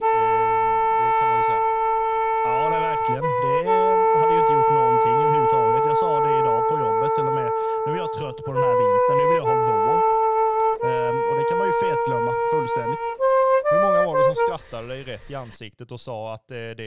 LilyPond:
\new Staff \with { instrumentName = "saxophone" } { \time 4/4 \tempo 4 = 132 a'1~ | a'2. b'4 | a'1~ | a'1~ |
a'2~ a'8. b'4~ b'16~ | b'8. a'2. ais'16~ | ais'1~ | ais'4 c''4 d''4 c''8 ais'8 | }